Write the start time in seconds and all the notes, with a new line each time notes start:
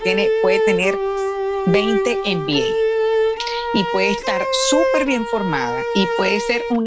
0.00 A4
0.82 G4
2.52 A4
3.36 A#4
4.22 C5
5.06 A#4